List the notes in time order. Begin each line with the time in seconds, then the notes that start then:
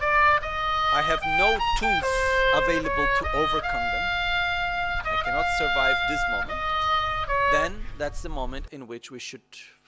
0.00 D5
0.42 D#5
1.21 G5
1.59 A#5
1.82 G5
2.02 C5
2.83 C#5
3.23 D#5
3.62 F5
5.04 D#5
5.24 F5
6.48 D#5
7.27 C#5